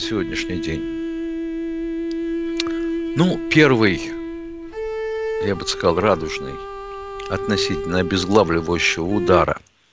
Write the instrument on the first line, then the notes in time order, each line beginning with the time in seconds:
viola
0.00 E4
4.72 A4
5.53 G4
9.10 F4